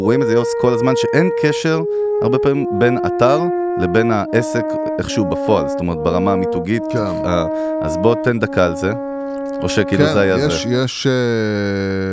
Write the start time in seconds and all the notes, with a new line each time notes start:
0.00 A#4
1.70 G#4
2.52 F4
4.19 D#4
5.02 C#4
5.86 A#3
6.67 D#4
8.36 C#4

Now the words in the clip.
רואים את זה, יוס, כל הזמן, שאין קשר הרבה פעמים בין אתר לבין העסק איכשהו בפועל, זאת אומרת ברמה המיתוגית. כן. אה, אז בוא תן דקה על זה, או שכאילו זה היה יש, זה. יש, אה,